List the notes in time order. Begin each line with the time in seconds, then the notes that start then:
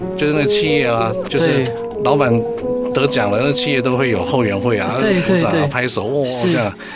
0.00 F#3
0.33 G#3
0.66 A#3
0.97 F#3
1.32 B3
1.61 A#3
1.93 G#3
2.27 A#3
2.61 B3
5.06 C#4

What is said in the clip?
就是那个企业啊，就是老板得奖了，那企业都会有后援会啊，对对对，拍手哇这样，